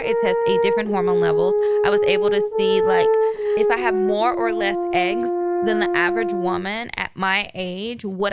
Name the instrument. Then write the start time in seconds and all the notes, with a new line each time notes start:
horn
0.00 A#4
0.85 G#4
2.51 A4
3.34 G#4
3.75 F#4
4.19 F4